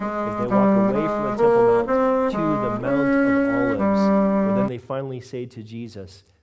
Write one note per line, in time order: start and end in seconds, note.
0.00 0.46 G#3
0.49 0.92 G3
0.92 1.37 G#3
1.37 1.84 A#3
1.87 2.32 C4
2.32 2.79 G#3
2.83 3.77 C#4
3.78 4.68 G3